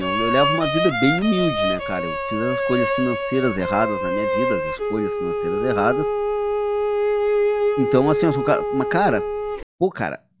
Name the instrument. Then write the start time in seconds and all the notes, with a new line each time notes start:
violin
0.00 C#5
0.60 D#5
0.90 F5
1.21 D#5
1.78 C#5
3.59 C5
4.78 G#4